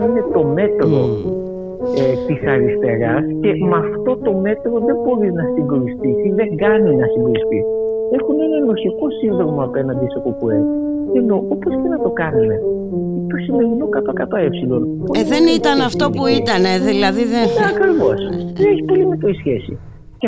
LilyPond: \new Staff \with { instrumentName = "tuba" } { \time 4/4 \tempo 4 = 100 b8 ais8 gis4 fis4 b4 | gis4 dis4 gis4 cis'4 | ais4 b4 gis4 a4~ | a2.~ a8 b8~ |
b8 cis'4 d'4 g4 c'8 | ais8 a8 g8 f4 ais8 gis8 fis8 | f8 dis8 fis8 b8 ais8 f8 ais4 | c'4 ais8 gis8 g8 f8 dis4 | }